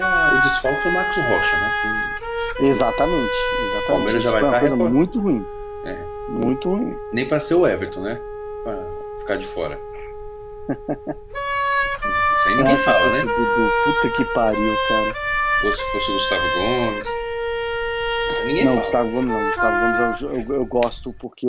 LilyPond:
\new Staff \with { instrumentName = "oboe" } { \time 4/4 \tempo 4 = 95 fis'4 gis'2~ gis'8 ais'8 | b'1 | gis'1~ | gis'1~ |
gis'2 cis''4 d''4 | c''4 ais'2 c''4 | d''4 c''2 ais'4~ | ais'2~ ais'8 a'8 f'4 | }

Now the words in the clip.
a, o desfalque do Marcos Rocha, né? Quem... Exatamente, exatamente. Palmeiras já vai estar tá muito ruim. É. Muito ruim. Nem para ser o Everton, né? Para ficar de fora. Isso aí ninguém ah, fala, né? Dudu, puta que pariu, cara. Ou se fosse o Gustavo Gomes. Isso aí ninguém não, fala. Gustavo Gomes não. Gustavo Gomes eu, eu, eu, gosto porque